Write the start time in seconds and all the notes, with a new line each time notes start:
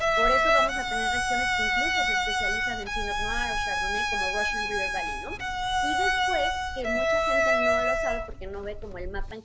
0.00 E5
0.68 F#5
2.86 G#5
5.39 F#5
6.83 E5